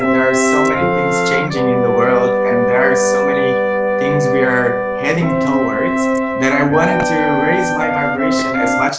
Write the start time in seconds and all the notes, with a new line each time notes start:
0.00 C4 G4 E5
0.74 F3 A4 F5
1.49 G3 B3 G4 D5
5.20 C4 E5
6.69 B3 D4 G5
7.80 F5
8.16 C4 E5
8.54 D4 F5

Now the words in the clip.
that there are so many things changing in the world and there are so many things we are heading towards that I wanted to raise my vibration as much